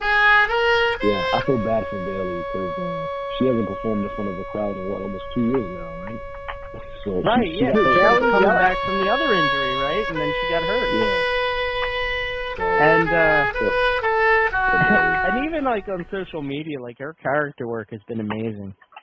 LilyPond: \new Staff \with { instrumentName = "oboe" } { \time 4/4 \tempo 4 = 124 gis'4 ais'4 c''4 cis''4~ | cis''1~ | cis''1~ | cis''1 |
d''4 ais'8 fis'8 cis''2~ | cis''4 b'2.~ | b'2 a'4 gis'4 | b'4 a'4 fis'2 | }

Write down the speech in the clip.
Yeah, I feel bad for Bayley because uh, she hasn't performed in front of a crowd in what almost two years now, right? So Right? she, Yeah, she was coming back from the other injury, right? And then she got hurt. Yeah. So And uh and even like on social media, like her character work has been amazing.